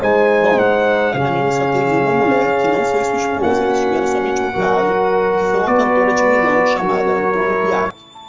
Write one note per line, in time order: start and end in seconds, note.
0.00 1.13 G#3
0.00 1.14 D#4
0.00 1.13 C5
0.00 0.58 G#5
0.58 1.13 F#5
1.13 2.25 C#3
1.13 4.53 C#4
1.13 3.41 G#4
1.13 3.40 F5
2.25 3.38 C#4
3.42 4.55 A#3
3.42 4.54 F#4
3.42 5.67 F#5
4.53 5.66 F#3
4.53 7.34 F#4
4.53 5.66 A#4
5.66 6.79 B3
5.66 6.79 B4
5.66 6.77 D5
6.77 7.91 F#3
6.77 7.91 A#4
6.77 7.90 C#5
7.34 7.90 E4